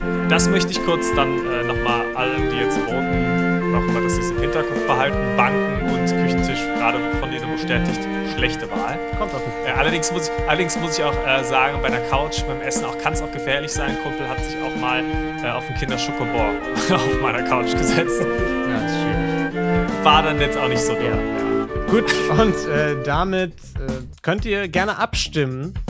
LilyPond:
<<
  \new Staff \with { instrumentName = "trumpet" } { \time 4/4 \tempo 4 = 83 f'4 c''4 d''4 g''4 | f''4 c''4 d''4 dis''4 | f''2 g''2 | f''1~ |
f''2. g''4~ | g''2 f''4 dis''4 | f''4 d''4 g''4 f''8 e''8~ | e''2 d''2 | }
  \new Staff \with { instrumentName = "viola" } { \time 4/4 c'4 f'2 g'4 | a'2 ais'2 | a'4 ais'2.~ | ais'1~ |
ais'1~ | ais'2~ ais'8 gis'8 g'4 | f'2 ais'4 a'8 ais'8 | a'4. g'8 fis'2 | }
  \new Staff \with { instrumentName = "viola" } { \time 4/4 a4 c'4 ais4 dis'8 d'8 | c'4 f'2 g'4 | c'4 d'4 dis'2 | d'1~ |
d'2. dis'4~ | dis'2 d'4 dis'4 | c'4 ais8 c'8 d'8 cis'8 d'4~ | d'4 cis'4 a2 | }
  \new Staff \with { instrumentName = "cello" } { \time 4/4 f4 a4 ais4 dis4 | f2 ais8 a8 g4 | f4 ais4 dis8 f8 g8 dis8 | ais1~ |
ais2. dis'4 | dis2 ais4 c'4 | a4 ais4 e4 f8 g8 | a4 a,4 d2 | }
>>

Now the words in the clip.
Das möchte ich kurz dann äh, nochmal allen, die jetzt voten, nochmal, dass sie es im Hinterkopf behalten. Banken und Küchentisch, gerade von denen bestätigt, schlechte Wahl. Kommt auf den Äh, allerdings, muss ich, allerdings muss ich auch äh, sagen, bei einer Couch, beim Essen auch kann es auch gefährlich sein. Ein Kumpel hat sich auch mal äh, auf einen Kinderschokobor auf meiner Couch gesetzt. Ja, ist schwierig. War dann jetzt auch nicht so doll. Ja. Ja. Gut, und äh, damit äh, könnt ihr gerne abstimmen.